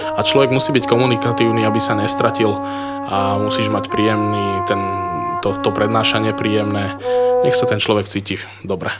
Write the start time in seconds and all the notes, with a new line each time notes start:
0.00 D#4
0.78 C#4
3.11 C4
3.88 F4
5.47 C#4
7.00 B3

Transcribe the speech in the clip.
a človek musí byť komunikatívny, aby sa nestratil a musíš mať príjemný, ten, to, to prednášanie príjemné. Nech sa ten človek cíti dobre.